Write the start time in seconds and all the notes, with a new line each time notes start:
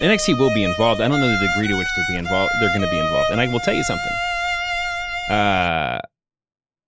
0.00 D#5
1.11 F5
1.63 F#5
2.24 F5
2.79 D#5
3.33 F5